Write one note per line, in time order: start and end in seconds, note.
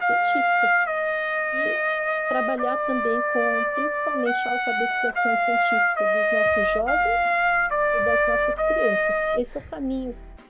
0.00 0.86 F5
0.86 2.57 D#5
2.58 4.25 D5
4.25 5.11 F#5
5.15 5.96 F5
5.96 6.81 D#5
6.86 7.70 F5
7.70 8.56 D5
8.57 9.42 D#5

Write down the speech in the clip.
científicas e trabalhar também com principalmente a alfabetização científica dos nossos jovens e das nossas crianças. Esse é o caminho